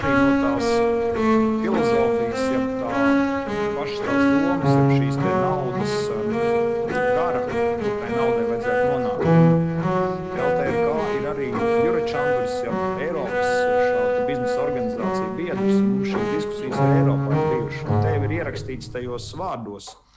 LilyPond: \new Staff \with { instrumentName = "double bass" } { \time 4/4 \tempo 4 = 104 cis'4 ais4 a4 ais4 | c'4 cis'4 gis4 cis'4 | cis4 fis4 gis4 ais4 | b4 ais8 gis8 ais4 b4 |
e4 fis4 b8 ais8 gis4 | ais4 b4 fis4 b4~ | b2 fis4 g4 | gis4 cis4 dis4 gis,4 | }